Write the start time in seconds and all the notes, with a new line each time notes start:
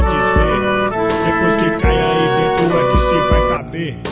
0.00 F#3 F#4 A4 D5
0.47 G3 B4
0.90 A3 E4 A4 E5
1.78 A#3 F#4 C#5 F#5
2.68 B3 B4 D5